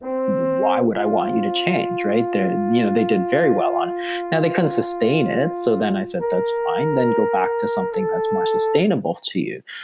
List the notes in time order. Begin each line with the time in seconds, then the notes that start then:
0.01 C4
0.90 F4
6.19 A#4
7.93 A4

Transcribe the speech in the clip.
why would I want you to change? Right. They you know, they did very well on it. Now they couldn't sustain it. So then I said, that's fine. Then go back to something that's more sustainable to you.